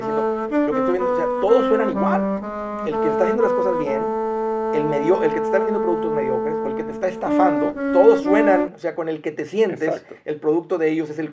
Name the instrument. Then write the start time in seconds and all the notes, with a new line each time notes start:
bassoon
0.00 A3
0.50 D4
0.70 C4
0.98 B3
1.46 C4
1.94 G3
2.40 G#3
2.90 A3
3.37 B3
3.84 A3
7.25 D4
7.74 C#4
8.22 D4